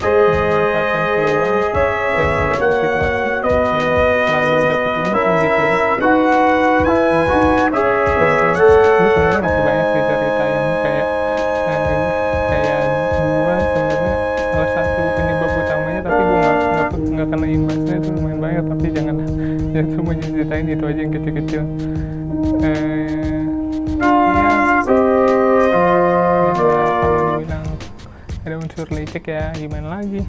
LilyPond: <<
  \new Staff \with { instrumentName = "trumpet" } { \time 4/4 \tempo 4 = 70 dis''2 e''4 fis''4 | dis''2 e''4 fis''4 | gis''4 e''4 fis''4 gis''4~ | gis''1~ |
gis''2~ gis''8. f''4 g''16~ | g''1~ | g''1 | f''4 dis''2 d''4 | }
  \new Staff \with { instrumentName = "horn" } { \time 4/4 c''2 cis''2 | b'2 ais'4 b'4~ | b'4 cis''2 c''4~ | c''1~ |
c''2~ c''8. ais'4~ ais'16~ | ais'1~ | ais'1~ | ais'4 c''2 ais'4 | }
  \new Staff \with { instrumentName = "trombone" } { \time 4/4 gis'2. fis'4~ | fis'2 e'4 fis'4 | e'8 fis'8 gis'4 a'4 dis'4~ | dis'1~ |
dis'2~ dis'8. d'4 dis'16~ | dis'1~ | dis'1 | f'4 g'4 f'2 | }
  \new Staff \with { instrumentName = "tuba" } { \time 4/4 gis2 cis'8 b8 ais4 | b2 cis'4 dis'4 | e'8 dis'8 cis'8 b8 a4 gis4~ | gis1~ |
gis2~ gis8. ais4 dis16~ | dis1~ | dis2 dis'2 | d'4 c'4 f4 ais4 | }
>>